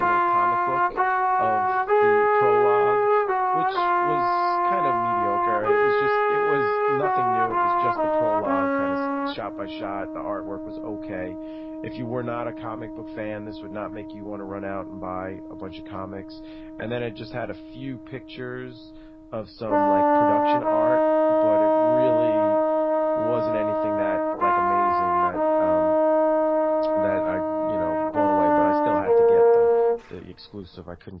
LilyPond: \new Staff \with { instrumentName = "trombone" } { \time 4/4 \tempo 4 = 64 f'4 fis'4 gis'4. fis'8 | f'2 gis'4. fis'8 | f'8 dis'8 cis'4 dis'2~ | dis'1~ |
dis'1~ | dis'4 d'4 dis'2~ | dis'2 f'4 dis'4~ | dis'2 d'4 ais4 | }